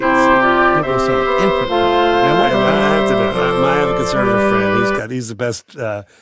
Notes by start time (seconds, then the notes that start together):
0.00 C3 E4 G4 C5
0.40 F4 D5
0.82 C4 G4 C5 E5
1.25 B3
1.67 A3 F4 F5
2.50 G3 G4 E5
3.32 F3 A4 D5
4.13 G3 B4
4.20 G4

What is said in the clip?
It's like liberals don't like infinite variety, and I wonder. minute, I- I have to admit, I, I have a conservative friend. He's got, he's the best uh,